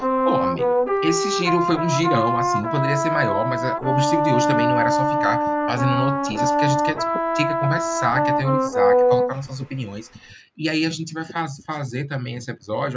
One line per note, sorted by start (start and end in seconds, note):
0.00 0.57 C4
0.57 0.86 B3
0.86 1.44 G4
1.44 1.74 F4
1.75 2.03 E4
2.03 2.63 F4
2.63 3.82 E4
3.82 5.75 D4
5.75 6.34 C#4
6.35 6.95 D4
6.96 8.14 E4
8.14 8.42 D4
8.42 8.71 C4
8.71 9.30 B3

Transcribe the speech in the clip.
Bom, amigo, esse giro foi um girão, assim, poderia ser maior, mas o objetivo de hoje também não era só ficar fazendo notícias, porque a gente quer discutir, quer conversar, quer teorizar, quer colocar nossas opiniões. E aí a gente vai faz, fazer também esse episódio.